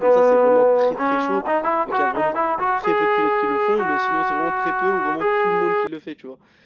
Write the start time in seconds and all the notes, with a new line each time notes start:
0.00 B3
0.98 C#4
1.46 D#4
1.63 E4
1.91 F#4
2.15 D#4
2.35 E4
2.59 F#4
2.83 G#4
3.78 F#4
5.20 G#4